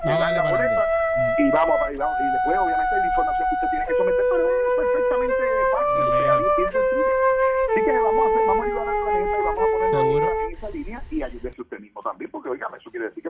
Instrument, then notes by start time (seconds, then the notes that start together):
flute
0.00 E5
1.98 F#5
3.87 B4
5.28 C5
5.75 D5
6.73 C5
7.68 A4
8.61 G#4
9.57 A4